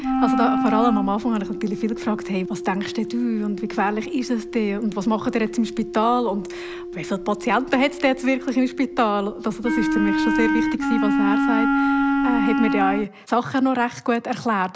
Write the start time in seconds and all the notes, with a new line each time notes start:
0.00 C4
1.13 F4
9.62 D#4
10.78 C#4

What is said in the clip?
Also da, vor allem am Anfang habe ich natürlich viel gefragt, hey, was denkst du und wie gefährlich ist es dir und was machen ihr jetzt im Spital und wie viele Patienten hat es jetzt wirklich im Spital? Also das ist für mich schon sehr wichtig was er sagt äh, hat mir ja Sachen noch recht gut erklärt.